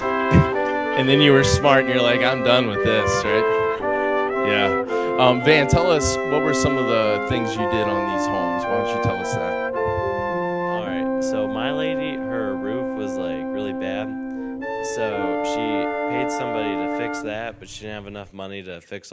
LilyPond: <<
  \new Staff \with { instrumentName = "trumpet" } { \time 4/4 \tempo 4 = 111 c''4 d''2 e''4~ | e''4 d''4 c''4 d''4 | e''4 f''2 e''4~ | e''4 f''8 g''8 a''2 |
g''2 a''2 | g''1~ | g''2. a''4 | f''1 | }
  \new Staff \with { instrumentName = "horn" } { \time 4/4 g'4. a'8 b'4 c''4~ | c''4 b'4 a'4 g'4~ | g'4 f'4 g'2~ | g'4 gis'8 ais'8 c''4 d''4~ |
d''4 c''2.~ | c''1~ | c''2~ c''8 ais'8 a'4~ | a'1 | }
  \new Staff \with { instrumentName = "trombone" } { \time 4/4 e'4 d'4 g'2~ | g'4. f'8 e'4 d'4 | c'8 b8 c'4 d'4 c'4~ | c'2 f'2~ |
f'4 e'4 f'2 | e'1~ | e'1 | d'1 | }
  \new Staff \with { instrumentName = "tuba" } { \time 4/4 c'4 b4 g4 c'4~ | c'4 g4 a4 b4 | c'4 a4 b4 c'4~ | c'4 gis8 e'8 f'8 e'8 d'8 c'8 |
ais2 a8 g8 f4 | c'1~ | c'2. cis'4 | d'1 | }
>>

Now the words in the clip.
and then you were smart, and you're like, "I'm done with this," right? Yeah. Um, Van, tell us what were some of the things you did on these homes. Why don't you tell us that? All right. So my lady, her roof was like really bad. So she paid somebody to fix that, but she didn't have enough money to fix